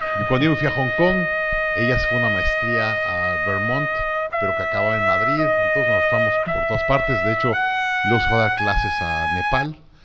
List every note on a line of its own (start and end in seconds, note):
0.00 4.29 D#5
4.31 5.37 E5
5.37 6.44 D#5
6.47 7.52 E5
7.52 8.57 F#5
8.57 9.64 G#5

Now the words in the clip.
Y cuando yo me fui a Hong Kong, ella se fue a una maestría a Vermont, pero que acababa en Madrid. Entonces nos vamos por todas partes. De hecho, luego se fue a dar clases a Nepal.